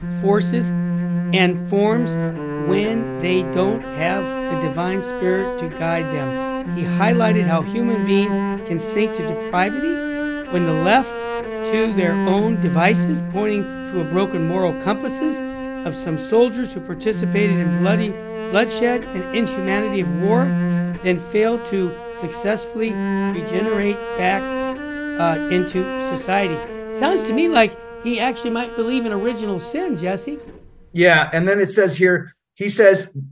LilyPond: \new Staff \with { instrumentName = "cello" } { \time 4/4 \tempo 4 = 63 f2 e8 d8 c4 | c'4 b4 c'4 f4 | g4 a4 d'4 c'8 ais8 | a8 g8 f4 c'2~ |
c'2 f4 a4 | c'4 f4 ais2 | g8 a8 ais8 c'8 d'4 c'8 ais8 | a4 ais2. | }